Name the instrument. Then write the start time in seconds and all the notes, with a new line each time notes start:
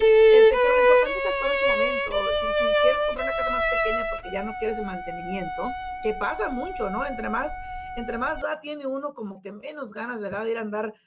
violin
0.00 A4
0.52 B4
1.05 C#5
2.11 D5
3.18 E5
4.22 F#5